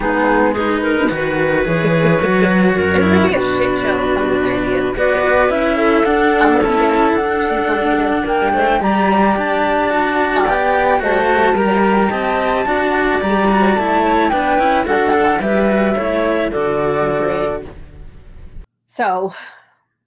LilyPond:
<<
  \new Staff \with { instrumentName = "flute" } { \time 4/4 \tempo 4 = 109 gis'4 b'2 cis''4~ | cis''2 b'2~ | b'4 d''4 e''4 fis''4 | a''4 fis''2 g''4 |
ais''4 a''2 g''4 | a''4 ais''4 a''2 | ais''4 a''4 g''4 fis''4 | e''2 d''2 | }
  \new Staff \with { instrumentName = "clarinet" } { \time 4/4 dis'4 gis'8 ais'8 b'2~ | b'4 ais'4 fis'2~ | fis'4 b'4. a'4.~ | a'2. ais'8 c''8 |
d''1 | c''4 ais'4 dis''4 d''4~ | d''4. cis''8 b'4 a'4 | b'4 cis''4 a'2 | }
  \new Staff \with { instrumentName = "cello" } { \time 4/4 b4 dis'4 fis'4 gis'4 | fis'4. e'8 d'2~ | d'4 fis'4 e'4 d'4 | e'4 d'2. |
g'2 fis'4 g'4 | fis'4 g'2 fis'4 | g'8 fis'8 e'4 d'8 e'8 fis'8 a'8 | g'8 fis'8 e'4 fis'2 | }
  \new Staff \with { instrumentName = "cello" } { \time 4/4 gis2 dis4 e4 | fis4 fis,4 b,2~ | b,4 b4 cis'4 d'4 | cis'4 d'2 ais8 a8 |
g4 d'2 b4 | a4 g4 c'4 d'4 | g4 a4 b8 cis'8 d'4 | g4 a4 d2 | }
>>